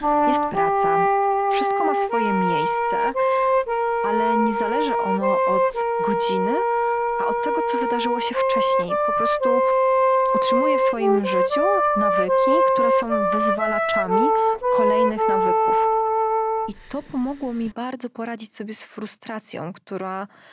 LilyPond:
\new Staff \with { instrumentName = "saxophone" } { \time 4/4 \tempo 4 = 115 d'4 g'2. | ais'2 c''4 ais'4~ | ais'2 c''4 ais'4~ | ais'1 |
c''4 d''4 c''2~ | c''4 g'8 c''8 d''4. c''8~ | c''4 d''4 e''4 a'4 | b'4 a'2. | }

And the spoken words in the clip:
jest praca. Wszystko ma swoje miejsce, ale nie zależy ono od godziny, a od tego, co wydarzyło się wcześniej. Po prostu utrzymuję w swoim życiu nawyki, które są wyzwalaczami kolejnych nawyków. I to pomogło mi bardzo poradzić sobie z frustracją, która